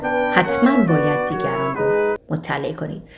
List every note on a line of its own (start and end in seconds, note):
0.00 0.45 B3
0.00 0.43 D4
0.00 0.44 B4
0.00 0.44 G5
0.44 0.88 A#3
0.44 0.87 C#4
0.44 0.87 C#5
0.44 0.65 F#5
0.65 0.87 E5
0.87 1.31 B3
0.87 1.52 F#4
0.87 1.33 B4
0.87 1.31 D5
1.31 1.75 F#3
1.31 1.74 A#4
1.31 1.75 C#5
1.53 1.75 E4
1.74 2.16 G#3
1.74 2.16 D#4
1.74 2.16 G#4
1.74 2.16 B4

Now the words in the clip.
حتما باید دیگران رو مطلع کنید.